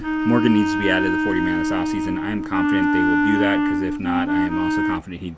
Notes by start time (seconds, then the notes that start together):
0.00 D#4
2.49 D4
4.00 C4
4.25 D4
4.47 D#4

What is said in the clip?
Morgan needs to be added to the 40 man this offseason. I am confident they will do that because if not, I am also confident he'd